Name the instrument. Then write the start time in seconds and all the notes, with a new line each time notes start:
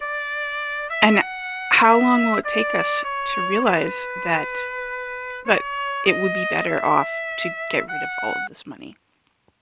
trumpet
0.00 D5
0.89 E5
1.20 F#5
1.82 E5
2.44 D5
3.03 C#5
3.65 B4
5.45 C#5
6.05 D#5
6.66 E5
7.88 F#5